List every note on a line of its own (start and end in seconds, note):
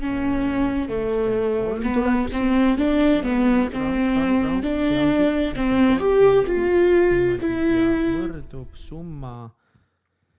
0.00 0.89 C#4
0.89 1.81 A3
1.83 2.29 B3
2.32 2.77 C4
2.77 3.23 D4
3.23 3.69 B3
3.73 4.62 C4
4.62 5.54 D4
5.55 5.98 C4
5.98 6.44 G4
6.46 7.38 F4
7.40 8.32 E4